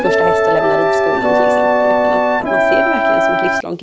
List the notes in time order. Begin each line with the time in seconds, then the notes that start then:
0.00 C#4 A4 E5 A5
0.61 G4
1.20 B3 F#4 D5
2.42 C#4 E4 E5 G5